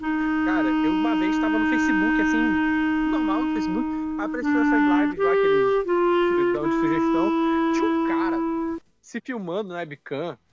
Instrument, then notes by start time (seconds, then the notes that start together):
clarinet
0.00 D#4
4.40 D4
5.16 G4
5.85 F4
6.60 E4